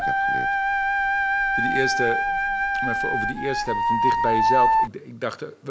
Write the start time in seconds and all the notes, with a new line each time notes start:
0.00 G5
3.34 G#5
3.65 A#5
4.25 A5